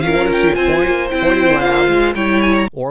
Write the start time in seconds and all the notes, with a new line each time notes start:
0.00 C#4 F4 A#4 F5
0.31 G5
0.54 C4 C5 G#5
0.84 A#3
1.10 C4 E4 G5
1.60 A#3 F4 F5
1.87 G#3
2.14 G3 E4 C#5 G5
2.42 G#5
2.56 A#5